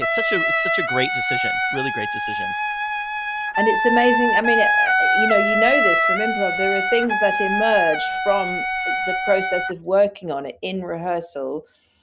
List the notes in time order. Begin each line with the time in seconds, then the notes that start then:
0.00 E5
0.87 F#5
1.75 G#5
3.54 A5
4.44 G#5
4.86 F#5
5.29 E5
6.16 F#5
7.08 G#5
7.94 F#5